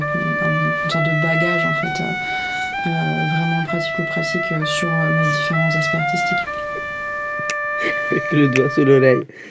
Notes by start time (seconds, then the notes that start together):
0.00 D5
0.91 E5
1.83 F#5
2.73 G5
3.67 E5
4.60 D5
5.53 E5
5.98 F5
6.46 D5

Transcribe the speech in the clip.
vue, un- une sorte de bagage, en fait, vraiment pratico-pratique sur mes différents aspects artistiques. Avec le doigt sur l'oreille.